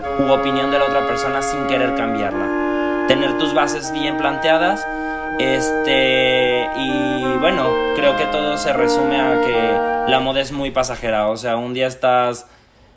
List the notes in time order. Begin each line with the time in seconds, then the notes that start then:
0.00 C#3 G#4 C#5 F5
1.55 C#4
2.27 D4 F4 A#4 G#5
3.80 D#4 G5
5.31 D#3
6.48 D#4
6.86 D4
7.21 C4 C5
7.62 A#3
7.97 G#3 F5
8.74 A#3 D4 A#4
9.49 D#3 A#3 G5